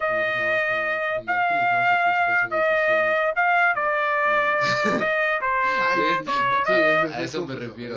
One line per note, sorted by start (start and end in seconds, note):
0.00 1.23 D#5
1.27 2.50 F5
2.50 3.33 D#5
3.35 3.75 F5
3.75 4.99 D5
4.99 5.40 D#5
5.41 6.24 C5
6.27 6.65 C#5
6.65 7.06 D#5